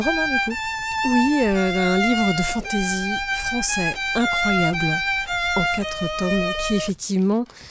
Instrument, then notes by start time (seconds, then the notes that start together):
violin
0.00 G5
0.49 A5
1.54 F5
2.64 G5
3.68 G#5
3.94 G5
4.19 F5
4.73 G5
5.27 F5
5.81 D#5